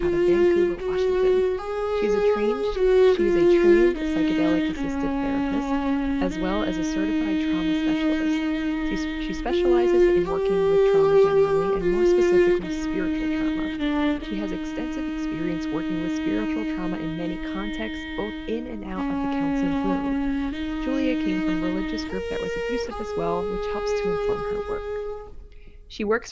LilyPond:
\new Staff \with { instrumentName = "viola" } { \time 4/4 \tempo 4 = 76 f'4 fis'4 gis'4. fis'8 | f'4 dis'4 cis'2 | dis'1 | f'4 g'2 f'4 |
dis'4. d'8 dis'2~ | dis'1 | cis'2 dis'2 | ais'4 gis'2. | }